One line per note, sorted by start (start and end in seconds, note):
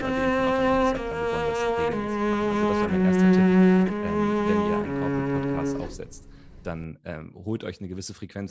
0.00 0.95 C4
0.95 1.92 A#3
1.92 2.89 G#3
2.89 3.86 F#3
3.89 4.84 G#3
4.84 5.81 C#3